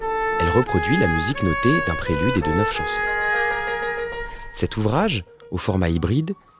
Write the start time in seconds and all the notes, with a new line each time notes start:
0.00 A4
0.66 G#4
1.34 C#5
2.04 B4
2.41 A4
2.73 G#4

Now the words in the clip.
Elle reproduit la musique notée d'un prélude et de neuf chansons. Cet ouvrage, au format hybride,